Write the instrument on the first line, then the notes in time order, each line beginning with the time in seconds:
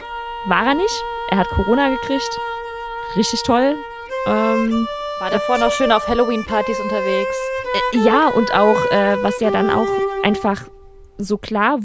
violin
0.00 A#4
4.09 C5
4.71 D5
6.48 C5
7.64 B4
7.95 A4
8.22 B4
9.42 G4